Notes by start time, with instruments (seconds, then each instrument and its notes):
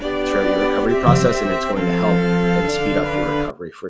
0.00 cello B3, viola D4, violin G4 D5
0.88 viola C4, cello C4, violin E5
1.75 cello F3, violin A4 F5
2.66 cello D3, viola D4
3.02 violin B4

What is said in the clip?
throughout your recovery process, and it's going to help and speed up your recovery for